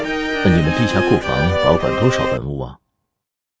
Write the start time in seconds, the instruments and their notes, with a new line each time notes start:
0.00 cello D#4, viola A#4, violin D#5 G5
0.33 cello D4
0.61 cello C4, viola D#4, violin G#5
0.90 viola F4
1.21 cello B3, viola G4, violin D5 G5
1.51 violin D5
1.79 cello C4, violin C5 D#5